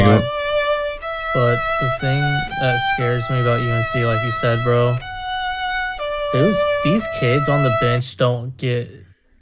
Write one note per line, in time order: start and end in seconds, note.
0.00 0.98 D5
1.01 1.99 E5
1.99 2.49 F#5
2.50 2.99 G5
2.99 4.99 E5
5.00 5.99 F#5
5.99 6.99 D5
7.00 8.00 E5